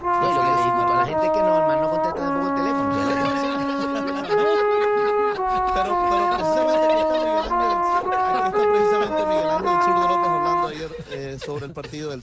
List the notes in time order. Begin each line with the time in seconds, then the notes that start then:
0.00 F4
1.08 D#4
2.16 C#4
4.28 G#4
5.37 F#4
5.88 F4
6.39 D#4
7.49 F4
8.04 F#4
8.52 G#4
9.09 D#4
9.63 F4